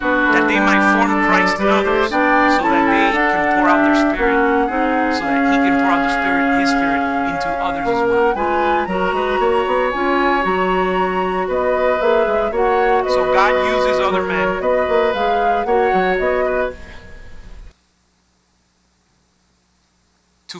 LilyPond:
<<
  \new Staff \with { instrumentName = "flute" } { \time 4/4 \tempo 4 = 115 b'2 d''2 | g''4 a''8 g''8 fis''4 e''4 | fis''2 f''2~ | f''2.~ f''8 fis''8 |
gis''4 ais''2 gis''4 | ais''2 dis''4 e''4 | fis''4 dis''2 cis''4 | dis''4 f''4 fis''4 dis''4 | }
  \new Staff \with { instrumentName = "oboe" } { \time 4/4 fis'4 g'4 a'4 b'8 c''8 | d''4 a'2 g'4 | fis'4 gis'2.~ | gis'2. ais'4 |
b'4 ais'8 b'8 cis''2~ | cis''2 b'2 | cis''4 b'2 ais'4 | b'2 cis''4. b'8 | }
  \new Staff \with { instrumentName = "clarinet" } { \time 4/4 d'2. g'4 | d'4 e'4 d'2 | cis'4 dis'4 cis'2~ | cis'1 |
f'4 fis'2 f'4 | fis'2. gis'4 | fis'1~ | fis'4 gis'4 fis'2 | }
  \new Staff \with { instrumentName = "bassoon" } { \time 4/4 b8 a8 g4. fis8 g8 a8 | b4 cis'4 d'2 | ais4 c'4 cis'2 | cis2 cis'4 ais4 |
gis4 fis8 gis8 ais8 b8 cis'4 | fis2 b4 ais8 gis8 | ais4 b2 fis4 | b8 ais8 gis4 ais8 fis8 b4 | }
>>